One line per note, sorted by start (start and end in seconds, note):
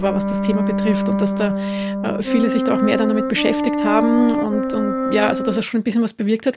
0.00 2.23 G3
2.23 3.34 C4
3.34 4.47 D4
4.48 5.61 C4